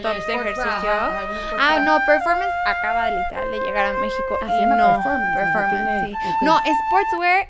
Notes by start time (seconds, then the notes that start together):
0.02 D#5
1.66 G5
2.20 F5
3.35 C5
4.46 F5
4.97 G5
6.12 A5